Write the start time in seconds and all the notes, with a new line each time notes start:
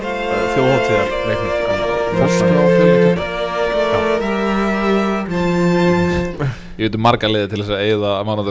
0.00 A3 F4 C5 F5
1.09 A#3 D5
1.61 A#4
2.11 F3 C5
2.66 A4
3.16 A#3 A#4 D5
3.72 A3
4.20 G3 G4 E5
5.27 F3 F4 C5 A5